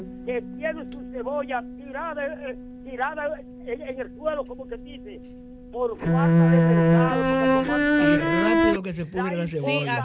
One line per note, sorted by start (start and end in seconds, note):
0.00 6.00 B3
6.04 7.09 E3
7.09 7.64 C4
7.67 8.19 D4
8.19 8.74 E4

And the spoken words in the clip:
que tienen su cebolla tirada, eh, en, el suelo, como que dice, por falta de mercado, porque automáticamente... Y rápido que se pudre la Sí, cebolla.